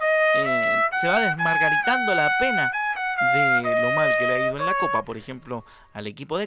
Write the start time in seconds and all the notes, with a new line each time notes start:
0.00 D#5
0.44 E5
0.91 F#5
1.38 G#5
1.83 F#5
2.72 G#5
2.95 F#5
3.17 F5
3.63 D#5
4.58 C#5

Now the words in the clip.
Eh, se va desmargaritando la pena de lo mal que le ha ido en la Copa, por ejemplo, al equipo de